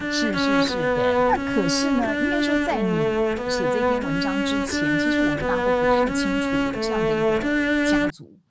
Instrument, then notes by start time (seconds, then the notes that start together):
cello
0.00 D4
0.33 C#4
0.67 B3
1.35 C#4
2.05 D4
2.70 A3
3.37 B3
4.01 C#4
4.70 D4
5.41 B3
6.07 C#4
6.74 A3
7.42 D4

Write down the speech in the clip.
是是是，对。那可是呢，应该说在你写这篇文章之前，其实我们大家都不太清楚有这样的一个家族。